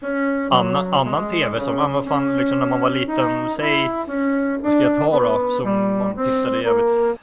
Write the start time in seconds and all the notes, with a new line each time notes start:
0.01 C#4
0.50 F#3
1.04 G#3
1.55 C#3
2.05 C#4
3.07 D#4
3.59 E4
4.07 C#4
4.62 D4
5.10 B3
5.63 G3
6.15 C4
6.64 A#3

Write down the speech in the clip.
Anna, Annan TV som, ja men fan liksom när man var liten, säg Vad ska jag ta då? Som man tittade jävligt